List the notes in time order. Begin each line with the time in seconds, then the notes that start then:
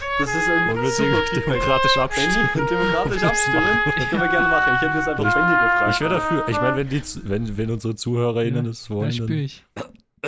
0.00 C#5
0.26 G#4
0.74 A#4
1.54 C5
2.09 G#4
2.57 A#4
3.15 G#4
4.15 F#4
5.22 F4
6.00 D#4
6.51 D4